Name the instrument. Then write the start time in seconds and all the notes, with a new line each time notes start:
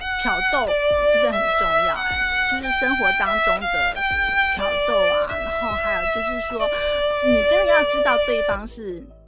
violin
0.00 F#5
0.67 D5
1.32 E5
1.95 F#5
2.63 G5
3.25 E5
3.61 F5
3.95 G5
4.59 D5
5.28 E5
6.59 D5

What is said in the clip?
挑逗真的很重要，哎，就是生活当中的挑逗啊，然后还有就是说，你真的要知道对方是